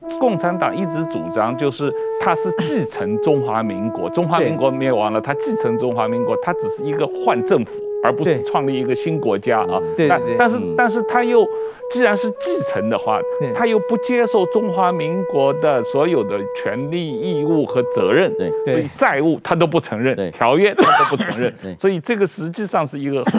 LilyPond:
\new Staff \with { instrumentName = "horn" } { \time 4/4 \tempo 4 = 102 e'2. a'4~ | a'4 gis'4 e'2~ | e'4 a'4 b'4 a'8 gis'8 | fis'4 gis'2. |
a'4 b'4 a'2 | b'4 cis''4 b'2~ | b'1~ | b'4 a'4 b'4 a'4 | }